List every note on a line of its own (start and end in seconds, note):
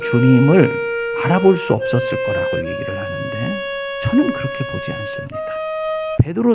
0.00 1.76 A#4
1.77 2.63 C5
2.63 5.28 C#5
5.31 6.18 D#5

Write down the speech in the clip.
주님을 알아볼 수 없었을 거라고 얘기를 하는데 저는 그렇게 보지 않습니다. 베드로